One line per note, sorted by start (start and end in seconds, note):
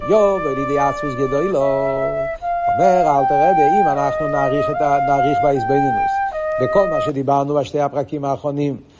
0.00 1.54 D5
1.58 2.37 E5
2.40 3.16 F5
3.16 3.94 G5
3.94 4.73 D#5
4.73 5.52 F5
5.53 6.32 G5
6.32 7.09 D#5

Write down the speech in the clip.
יו ולידי עצמוס גדוי לו. אומר אל תראה אם אנחנו נעריך, ה, נעריך בהסבנינוס בכל מה שדיברנו בשתי הפרקים האחרונים